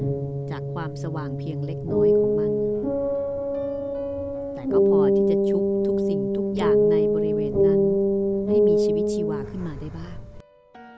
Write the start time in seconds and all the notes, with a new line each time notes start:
0.00 C#3
1.90 G#3
2.83 C#4
4.70 G3
6.58 G#3
7.54 G3
8.45 G#3